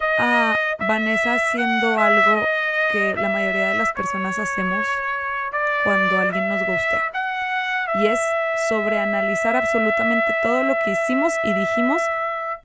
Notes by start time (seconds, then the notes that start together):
0.00 D#5
0.79 E5
1.57 F#5
1.97 E5
2.35 D#5
3.16 E5
3.95 C#5
5.52 D5
6.32 E5
7.13 F#5
7.87 E5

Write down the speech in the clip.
a Vanessa haciendo algo que la mayoría de las personas hacemos cuando alguien nos gustea. Y es sobreanalizar absolutamente todo lo que hicimos y dijimos